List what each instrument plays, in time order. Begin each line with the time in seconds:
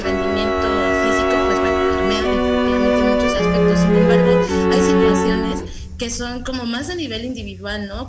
0.00 cello A#3, viola C#4, violin F#4 E5
2.23 viola B3, cello B3, violin D5
3.35 cello F3, viola G#3, violin G#4
3.93 violin B4
4.46 cello F#3, viola C#4, violin F#4 A4